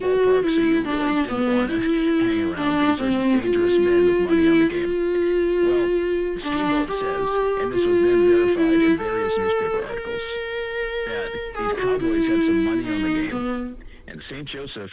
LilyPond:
\new Staff \with { instrumentName = "viola" } { \time 4/4 \tempo 4 = 140 fis'4 e'4 d'4 b4 | e'2 d'4 c'4 | f'2 e'4 f'4~ | f'2. d'4 |
g'2 f'2 | e'4 a'2 ais'4~ | ais'2. gis'8 fis'8 | e'2 dis'4 b4 | }